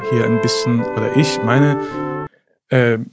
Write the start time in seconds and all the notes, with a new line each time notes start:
0.00 A3 E4 A4 C5
0.75 B3 D4 G4 B4
1.14 C4
1.51 D4 A4
1.88 D3 C4 F#4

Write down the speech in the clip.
hier ein bisschen, oder ich, meine äh,